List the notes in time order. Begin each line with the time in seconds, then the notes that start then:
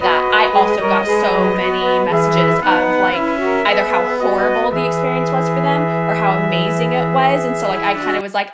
0.00 B3 F#4 B4 D#5
0.27 A#3
0.52 G#3 G#4
0.78 G3 A#4 C#5
1.04 G#3 G#4 B4
1.30 F#3
1.57 B3 F#4
2.08 E3 G#4 E5
2.60 B3 D#4 F#5
3.14 C#4 E4 E5
3.38 F#4 A#4
3.65 B3 G#4 B4
4.17 F#4 D#5
4.71 E3 G#4 E5
7.72 E4
7.94 D4 F#4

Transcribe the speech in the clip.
that i also got so many messages of like either how horrible the experience was for them or how amazing it was and so like i kind of was like